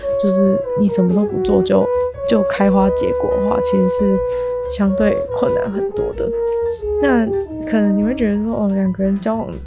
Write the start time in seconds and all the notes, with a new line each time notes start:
0.00 C#5
0.64 B4
0.87 A#4
1.09 G#4
1.28 F#4
1.70 B4
2.14 C#5
2.56 B4
4.86 C#5
5.27 B4
5.71 G4
5.90 G#4
6.15 A#4
6.78 G#4
7.25 G4
7.45 D#4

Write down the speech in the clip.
就是你什么都不做就就开花结果的话，其实是相对困难很多的。那可能你会觉得说，哦，两个人交往